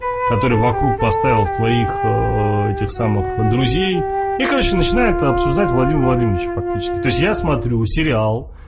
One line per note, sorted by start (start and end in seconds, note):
0.00 0.49 B4
0.50 0.72 A4
0.72 0.96 G4
0.98 1.44 A4
1.44 2.90 G4
2.92 3.90 F#4
3.90 4.39 G4
4.39 7.80 F4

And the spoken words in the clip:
который вокруг поставил своих э, этих самых друзей и, короче, начинает обсуждать Владимира Владимировича фактически. То есть я смотрю сериал